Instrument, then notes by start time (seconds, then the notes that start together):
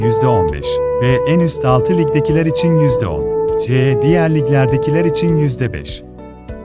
horn
0.00 A4
0.61 B4
1.54 A4
2.45 B4
3.08 A4
3.68 G#4
4.28 A4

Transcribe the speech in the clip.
%15, B. En üst 6 ligdekiler için %10, C. Diğer liglerdekiler için %5